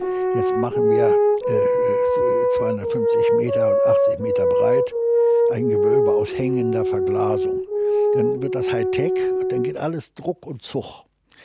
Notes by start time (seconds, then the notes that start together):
0.00 F#4
0.70 G#4
1.41 B4
2.81 A#4
3.45 C#5
4.19 B4
4.91 A#4
5.57 G#4
6.28 F#4
7.67 G#4
8.36 F#4